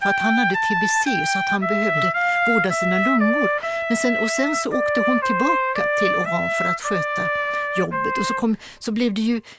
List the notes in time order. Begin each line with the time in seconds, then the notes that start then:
0.00 G5
0.54 A5
1.05 G5
1.60 E5
2.13 F5
2.69 E5
3.19 D5
3.62 E5
4.70 D5
5.22 C5
5.74 D5
6.25 E5
6.83 D5
7.91 C5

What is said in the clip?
för att han hade tbc så att han behövde vårda sina lungor. Men sen, och sen så åkte hon tillbaka till Oran för att sköta jobbet och så, kom, så blev det ju